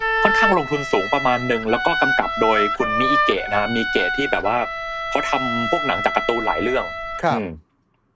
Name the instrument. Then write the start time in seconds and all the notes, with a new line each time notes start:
oboe
0.00 A4
0.55 E5
1.68 F#5
2.22 E5
2.79 D5
3.36 F#5
4.43 E5